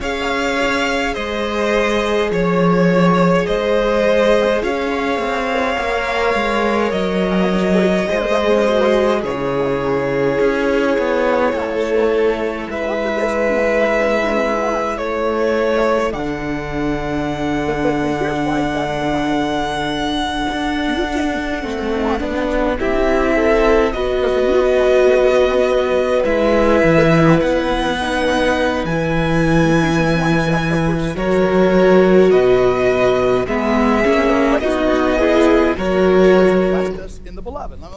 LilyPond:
<<
  \new Staff \with { instrumentName = "violin" } { \time 4/4 \tempo 4 = 52 f''4 dis''4 cis''4 dis''4 | f''2 dis''2 | cis''2. e''4~ | e''4 cis''4 fis''2~ |
fis''2.~ fis''8. e''16~ | e''8. dis''2 e''4 fis''16~ | fis''4 gis''2 cis''4 | dis''4 e''4 dis''4 cis''4 | }
  \new Staff \with { instrumentName = "violin" } { \time 4/4 cis''4 c''4 cis''4 c''4 | cis''2. c''4 | gis'2 a'4 b'4~ | b'4 a'2.~ |
a'2.~ a'8. g'16~ | g'16 a'8 b'2.~ b'16~ | b'2. ais'4 | b'4 gis'4 fis'8 gis'8 ais'4 | }
  \new Staff \with { instrumentName = "viola" } { \time 4/4 gis'1~ | gis'4 ais'2 gis'8 fis'8 | e'1~ | e'2 d'2~ |
d'2~ d'8. c'8 d'8 e'16~ | e'8. fis'2 e'4~ e'16~ | e'16 dis'8. e'2 fis'4~ | fis'4 b8 cis'8 dis'8 e'8 fis'4 | }
  \new Staff \with { instrumentName = "cello" } { \time 4/4 cis'4 gis4 f4 gis4 | cis'8 c'8 ais8 gis8 fis4 gis4 | cis4 cis'8 b8 a4 gis4~ | gis4 a4 d2~ |
d4.~ d16 d'4 a8 b8 c'16~ | c'8. b2 gis8 e8 b16~ | b4 e2 fis4 | b,4 gis8 ais8 b4 fis4 | }
>>